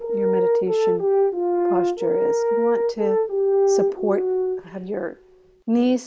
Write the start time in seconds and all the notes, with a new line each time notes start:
0.00 A#4
0.66 A4
0.99 G4
1.32 F4
1.97 A#4
2.96 A4
3.28 G4
3.96 F#4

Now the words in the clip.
your meditation posture is. You want to support have your knees